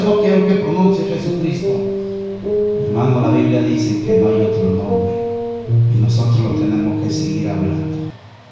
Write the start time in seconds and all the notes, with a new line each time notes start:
0.00 G#3
0.81 G3
1.23 F3
1.61 G3
2.44 G#3
3.20 D#4
4.05 A3
4.87 A#3
5.67 A#2
6.49 D#3